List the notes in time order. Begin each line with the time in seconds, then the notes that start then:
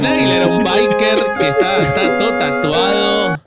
0.00 C4 D#4 G#4 G#5
0.68 G#3 G#4 C5
1.34 C#4 C#5 F5
2.02 B3
2.71 A#3 C#4 F#5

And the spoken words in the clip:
Gran Águila era un biker que estaba, todo tatuado.